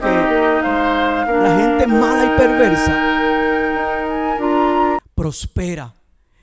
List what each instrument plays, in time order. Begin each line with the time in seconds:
0.00 bassoon C4, clarinet D#4, oboe G4, flute D#5
0.28 bassoon A#3
0.62 bassoon G#3, oboe C5, flute F5
1.25 bassoon A#3, clarinet D4, oboe A#4
1.86 bassoon D#3, clarinet D#4, flute G5
3.74 bassoon D#4
4.08 flute G#5
4.37 bassoon D4, clarinet F4, flute A#5